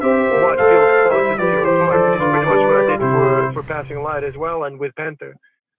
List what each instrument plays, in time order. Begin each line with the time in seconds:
0.00 tuba C4, trombone G4, horn C5, trumpet E5
0.30 tuba A#3
0.57 tuba A3, trombone A4, trumpet F5
1.10 tuba G3, trombone E4, trumpet E5
1.38 tuba F3, trombone G4, horn B4, trumpet D5
1.61 tuba E3, trumpet C5, horn C5
1.90 tuba F3, trombone A4, trumpet D5
2.18 tuba D3, trombone F4, horn B4
2.33 horn A4
2.44 tuba G3, trombone D4, horn B4
2.74 trombone G4
2.87 trombone F4
2.97 tuba C3, trombone E4, horn G4, trumpet C5